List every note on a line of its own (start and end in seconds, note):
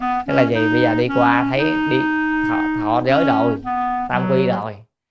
0.00 0.24 B3
0.26 0.51 C#4
0.52 1.03 D#4
1.05 1.55 C#4
1.55 3.06 D#4
3.06 3.57 C#4
3.63 4.10 B3
4.10 4.62 F#3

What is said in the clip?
Tức là gì? Bây giờ đi qua thấy đi thọ, thọ giới rồi tam quy rồi.